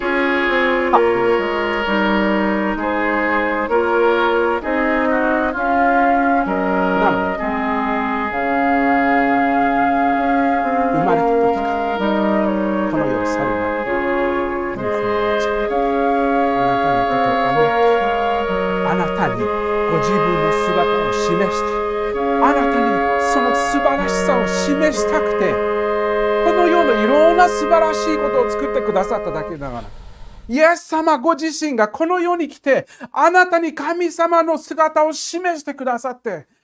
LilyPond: <<
  \new Staff \with { instrumentName = "flute" } { \time 4/4 \tempo 4 = 65 cis''2. c''4 | cis''4 dis''4 f''4 dis''4~ | dis''4 f''2.~ | f''4 dis''8 cis''8 c''4 cis''4 |
dis''4 f''2. | dis''1 | f''2 dis''2~ | dis''1 | }
  \new Staff \with { instrumentName = "oboe" } { \time 4/4 gis'4 ais'2 gis'4 | ais'4 gis'8 fis'8 f'4 ais'4 | gis'1 | ais'2 gis'2 |
c''4 cis''2.~ | cis''4 c''2. | cis''2. c''4~ | c''1 | }
  \new Staff \with { instrumentName = "clarinet" } { \time 4/4 f'2 dis'2 | f'4 dis'4 cis'2 | c'4 cis'2.~ | cis'4 dis'2 f'4 |
gis'2. ais'4~ | ais'4 gis'2.~ | gis'2 ais'4 gis'4~ | gis'1 | }
  \new Staff \with { instrumentName = "bassoon" } { \time 4/4 cis'8 c'8 ais8 gis8 g4 gis4 | ais4 c'4 cis'4 fis4 | gis4 cis2 cis'8 c'8 | ais8 gis8 g4 gis4 cis4 |
gis4 cis'4. c'8 ais8 gis8 | fis4 gis2. | cis'4 cis4 fis4 gis4~ | gis1 | }
>>